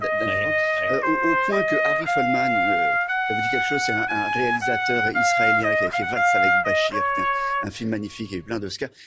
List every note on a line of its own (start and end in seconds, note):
0.00 1.02 D#5
1.02 1.51 C5
1.51 2.03 D#5
2.05 3.08 F5
3.08 4.08 F#5
4.08 4.59 G#5
4.60 5.12 F#5
5.14 5.62 F5
5.62 5.88 D#5
5.92 6.02 F5
6.02 6.14 F#5
6.15 6.64 F5
6.64 6.90 D#5
6.92 7.69 C#5